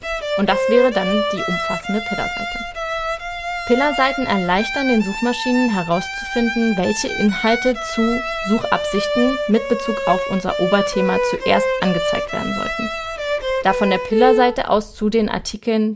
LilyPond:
\new Staff \with { instrumentName = "violin" } { \time 4/4 \tempo 4 = 132 e''8 d''8 c''4 d''4 e''4 | f''2 e''4 f''4~ | f''2 g''4 a''4~ | a''4 g''2 a''8 g''8 |
fis''4 e''2 d''4~ | d''4 cis''2 d''4 | b'4 c''4 d''4 e''4~ | e''4 d''8 c''8 b'4 a'4 | }